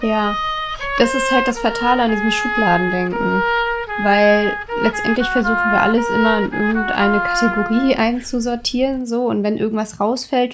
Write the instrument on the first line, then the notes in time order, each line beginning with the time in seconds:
oboe
0.00 D#5
0.79 C#5
1.01 C5
1.54 A#4
2.07 G#4
3.11 A#4
3.87 G#4
4.68 A#4
4.92 G#4
5.18 F#4
5.42 F4
5.96 A#4
6.51 G#4
6.74 F#4
6.97 F4